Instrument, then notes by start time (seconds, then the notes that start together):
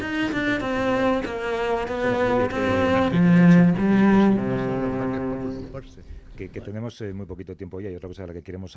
cello
0.00 D#4
0.32 D4
0.60 C4
1.25 A#3
1.87 B3
2.51 C4
3.11 F3
3.78 G3
4.36 C3